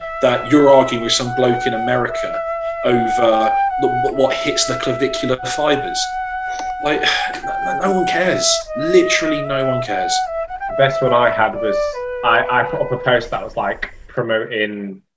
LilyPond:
\new Staff \with { instrumentName = "flute" } { \time 4/4 \tempo 4 = 146 e''2. fis''4~ | fis''4 e''2 fis''4 | g''4 fis''4 e''2~ | e''4 fis''2.~ |
fis''2 g''4 fis''4 | e''4 dis''2 e''4 | fis''4 e''8 fis''16 g''16 e''2 | d''4 b'2. | }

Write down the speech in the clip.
that you're arguing with some bloke in America over the, what hits the clavicular fibers. Like, no, no one cares. Literally, no one cares. The best one I had was I, I put up a post that was like promoting,